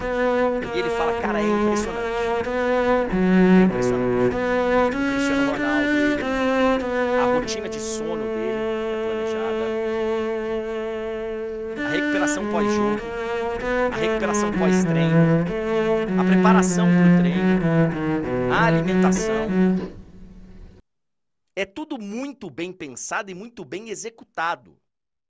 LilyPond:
\new Staff \with { instrumentName = "cello" } { \time 4/4 \tempo 4 = 97 b4 ais4 gis4 ais4 | b4 fis4 b,4 b4 | cis'4 d'4 c'4 b4 | a1~ |
a2. d'4 | gis4 ais4 b8 a8 gis8 fis8 | e4 a4 fis4 f4 | fis8 e8 dis8 b,8 e8 fis8 a8 fis8 | }